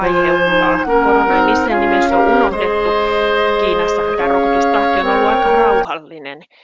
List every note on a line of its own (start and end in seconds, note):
0.00 0.83 F3
0.00 0.43 F4
0.00 0.85 C5
0.00 0.82 G#5
0.45 0.86 D#4
0.82 1.26 A#3
0.82 1.27 C#4
0.82 1.70 A#4
0.82 1.65 F#5
1.26 1.68 C4
1.26 1.68 D#4
1.66 2.50 C#4
1.66 2.09 F4
1.66 2.09 G#4
1.66 2.49 F5
2.09 2.54 G4
2.09 2.51 A#4
2.50 4.17 G#3
2.50 5.02 G#4
2.50 4.17 C5
2.50 4.19 D#5
4.17 5.01 C#4
4.17 5.84 C#5
4.17 5.03 F5
5.01 5.42 C4
5.01 5.85 A#4
5.01 5.85 G5
5.42 5.84 A#3